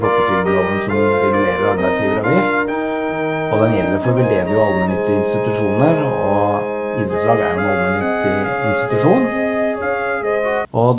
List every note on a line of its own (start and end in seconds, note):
0.00 0.43 A#3
0.00 0.45 F4
0.00 0.91 A#4
0.00 0.44 D5
0.43 0.88 G3
0.43 0.89 G4
0.43 0.88 D#5
0.88 1.33 A3
0.88 1.78 F4
0.88 1.57 C5
0.88 1.32 F5
1.32 1.77 A#3
1.32 1.77 D5
1.57 2.00 A#4
1.77 2.22 C4
1.77 2.22 D#4
1.77 2.21 D#5
2.00 2.22 A4
2.22 2.67 D4
2.22 2.67 F4
2.22 4.00 A#4
2.22 2.67 F5
2.67 7.09 D#4
2.67 3.09 D#4
2.67 4.00 G5
3.09 3.53 D#3
3.53 3.76 D#4
3.80 4.00 D4
4.00 4.22 C4
4.00 4.44 C5
4.00 4.12 G#5
4.16 4.22 G5
4.22 4.44 A#3
4.22 4.44 G#5
4.44 4.66 G#3
4.44 4.88 C#5
4.44 4.88 A#5
4.66 4.88 G3
4.88 7.56 G#3
4.88 7.54 C5
4.88 7.10 G#5
7.09 10.42 G#4
7.09 7.57 D#5
7.55 7.99 C#4
7.55 7.98 C#5
7.55 8.00 F5
7.98 8.43 C4
7.98 8.42 D#5
7.98 8.43 F#5
8.43 8.87 C#4
8.43 8.89 C#5
8.43 8.88 F5
8.88 9.32 G#3
8.88 9.33 C5
8.88 9.78 D#5
9.32 9.77 C4
9.32 9.75 D#5
9.75 10.21 C#4
9.75 10.19 C#5
9.75 10.23 F5
10.21 10.65 G#3
10.21 10.65 C5
10.21 10.65 D#5
10.43 10.65 F#4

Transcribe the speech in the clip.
folketrygdloven som regulerer arbeidsgiveravgift. Og den gjelder for veldedige og allmennyttige institusjoner. Og idrettslag er jo en allmennyttig institusjon. Og